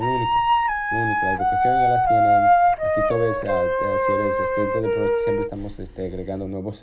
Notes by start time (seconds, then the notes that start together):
0.00 A#5
0.67 G#5
1.38 F#5
2.06 F5
2.78 D#5
3.10 C#5
3.47 C5
4.83 A#4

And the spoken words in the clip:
lo único, lo único, la educación ya las tienen, aquí todo ves, si eres estudiante de pro, siempre estamos este, agregando nuevos,